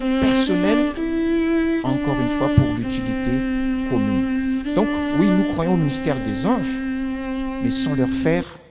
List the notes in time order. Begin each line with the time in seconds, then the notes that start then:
0.00 C4
0.46 D4
0.96 E4
1.85 D4
2.82 C4
4.64 D4
5.62 C4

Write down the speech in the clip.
personnel, encore une fois, pour l'utilité commune. Donc, oui, nous croyons au ministère des anges, mais sans leur faire